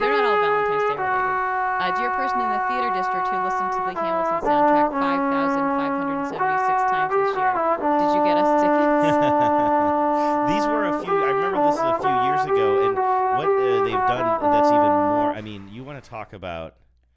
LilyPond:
\new Staff \with { instrumentName = "trombone" } { \time 4/4 \tempo 4 = 125 gis'2 fis'2~ | fis'1~ | fis'16 e'4 d'4 cis'4.~ cis'16~ | cis'4~ cis'16 fis'4. g'8 fis'8 e'16~ |
e'16 d'2.~ d'8.~ | d'2. g'4 | d'8 e'8 fis'4 g'4 fis'4 | g'4 fis'8 e'8 d'2 | }